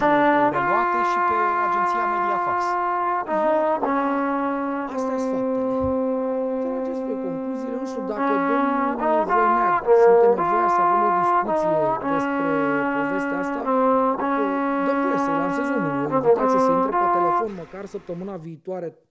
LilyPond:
\new Staff \with { instrumentName = "trombone" } { \time 4/4 \tempo 4 = 110 d'4 f'2.~ | f'2 dis'4 cis'4~ | cis'4 c'2.~ | c'2. cis'4~ |
cis'8 dis'8 f'4 ais4 f'4~ | f'4 dis'4 cis'2~ | cis'4 c'4 cis'2~ | cis'4. c'16 ais16 c'4 f'4 | }